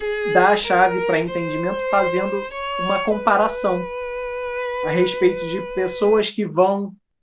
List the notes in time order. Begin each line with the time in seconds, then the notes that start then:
0.00 G#4
0.62 A#4
1.26 C5
2.50 C#5
3.10 B4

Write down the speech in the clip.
dá a chave para entendimento fazendo uma comparação a respeito de pessoas que vão